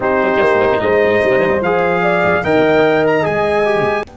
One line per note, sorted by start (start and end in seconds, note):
0.00 0.40 C4
0.00 1.60 D#4
0.00 0.81 G4
0.00 0.80 C5
0.40 0.81 A#3
0.80 1.22 G#3
0.80 2.02 C5
0.80 1.61 D#5
1.23 1.60 G3
1.60 2.41 F3
1.60 2.44 G#4
1.60 2.43 F5
2.02 2.43 D5
2.43 3.24 D#3
2.43 3.22 A#4
2.43 4.03 D#5
2.43 3.05 G5
3.06 3.25 A#5
3.22 4.03 G#3
3.22 3.62 G#4
3.22 4.03 G#5
3.65 4.03 G4